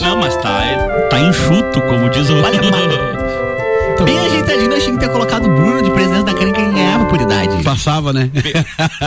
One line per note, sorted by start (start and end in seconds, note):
0.00 0.45 F4
0.00 0.24 F4
0.00 0.45 C5
0.00 0.46 A5
0.24 0.46 E4
0.45 0.68 B3
0.45 0.91 D4
0.45 1.35 D5
0.45 0.88 G5
0.68 0.90 G3
0.88 1.13 A3
0.88 3.58 G4
0.88 1.33 F5
1.13 1.35 B3
1.35 1.80 C4
1.35 2.22 C5
1.35 2.24 E5
1.80 2.25 C3
2.22 3.14 G3
2.22 3.12 B4
2.22 3.13 D5
3.13 3.35 C4
3.13 4.47 C5
3.13 4.03 E5
3.35 3.58 B3
3.58 3.81 A3
3.58 4.47 A4
3.82 4.04 G3
4.04 4.47 F3
4.04 4.93 D5
4.47 4.92 G3
4.47 5.39 G4
4.47 4.92 B4
4.94 5.37 C3
4.94 5.37 C5
4.94 6.28 E5
5.37 6.26 C4
5.37 6.50 C4
5.37 6.26 G4
6.28 6.72 F#3
6.28 6.71 A4
6.28 6.72 D5
6.50 6.73 A3
6.71 7.15 D3
6.71 7.65 D4
6.71 6.93 G4
6.71 7.16 C5
6.96 7.17 F#4
7.15 7.60 G3
7.15 7.62 G4
7.15 7.60 B4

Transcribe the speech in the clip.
Não, mas tá, é, tá enxuto, como diz o. Olha, Bem ajeitadinho, nós tínhamos que ter colocado o Bruno de presidente da Câmara que ganhava por idade. Passava, né? Pe